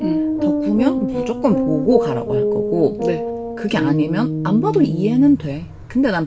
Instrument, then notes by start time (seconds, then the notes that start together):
tuba
0.00 D#4
0.38 D4
0.77 C4
1.12 B3
1.50 C4
1.89 A#3
2.25 G#3
2.99 A#3
3.72 D#3